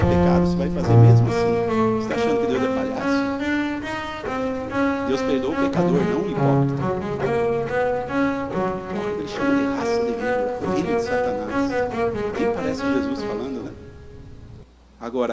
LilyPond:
\new Staff \with { instrumentName = "double bass" } { \time 4/4 \tempo 4 = 141 f2 ais,4 ais4 | a4 ais4 c'4 cis'4 | d'4 dis'4 c'4 cis'4 | c'4 cis'8 f8 gis4 cis4 |
fis8 gis8 ais4 b4 cis'4 | fis4 gis4 cis'4 ais4 | b4 fis8 ais8 b4 cis'8 b8 | ais8 gis8 ais8 c'8 cis'4 gis4 | }